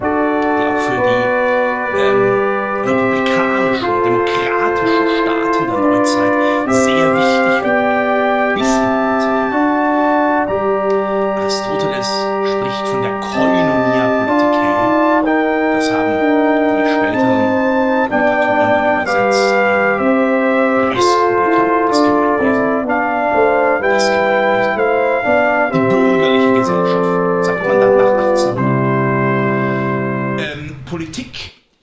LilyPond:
<<
  \new Staff \with { instrumentName = "trumpet" } { \time 4/4 \tempo 4 = 63 d''2. e''4 | c''2 d''4 e''8 f''8 | g''4 a''2 ais''4~ | ais''2 a''2 |
g''2 a''4 g''4 | f''4 e''4 c''4 d''4 | f''4 g''4 f''4 e''4 | d''2 c''2 | }
  \new Staff \with { instrumentName = "horn" } { \time 4/4 a'4 b'2 c''4 | a'2 b'4 c''4 | d''4 e''4 d''2~ | d''2 dis''4 d''4 |
ais'2 c''4 d''4 | b'4 c''4 a'2 | d''8 c''8 b'4 c''8 d''8 g'4 | a'4 g'8 f'8 e'2 | }
  \new Staff \with { instrumentName = "trombone" } { \time 4/4 fis'2 g'2 | f'2. g'4~ | g'2 fis'4 g'4~ | g'2. f'4 |
dis'2. d'4 | g'2 f'4. e'8 | d'4 e'4. d'8 c'4~ | c'4 b4 g2 | }
  \new Staff \with { instrumentName = "tuba" } { \time 4/4 d'4 b4 g4 c'4 | f'4 e'4 d'4 c'4 | b4 c'4 d'4 g4~ | g2 c'4 d'8 dis'8~ |
dis'4 d'4 c'4 b4 | g4 c'4 f'8 e'8 d'8 c'8 | b8 a8 g4 a8 b8 c'4 | f4 g4 c2 | }
>>